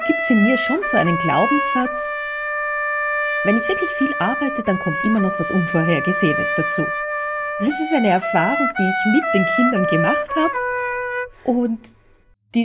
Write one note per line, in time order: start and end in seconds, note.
0.00 0.77 E5
0.81 1.05 D5
1.05 1.82 C#5
1.83 4.65 D5
4.65 5.16 C#5
5.17 7.69 D5
7.69 8.20 F#5
8.21 8.72 E5
8.74 9.22 F#5
9.22 9.73 E5
9.74 10.25 D5
10.28 10.53 C#5
10.53 11.30 B4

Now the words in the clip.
gibt's in mir schon so einen Glaubenssatz, wenn ich wirklich viel arbeite, dann kommt immer noch was Unvorhergesehenes dazu. Das ist eine Erfahrung, die ich mit den Kindern gemacht habe und die